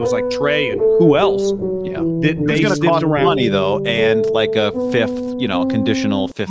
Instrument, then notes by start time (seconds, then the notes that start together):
tuba
0.00 B3
0.77 A3
1.17 G3
1.60 F#3
1.97 E3
2.36 D3
3.17 G3
3.95 A3
4.73 B3
5.52 C4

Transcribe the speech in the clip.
was like Trey and who else Yeah. that they going to cost around money, though, and like a fifth, you know, conditional fifth.